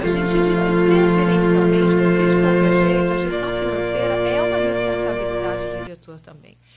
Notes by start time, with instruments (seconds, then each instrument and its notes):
0.00 cello F3, viola A3, violin F4
1.97 violin C5
3.26 cello A#2, viola A#3, violin D5